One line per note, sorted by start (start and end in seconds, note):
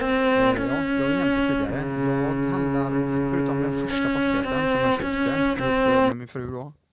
0.00 0.56 C4
0.57 1.68 C#4
1.69 3.89 C#3
3.89 4.44 C#4
4.44 4.99 C4
5.02 5.57 C#4
5.59 6.12 C4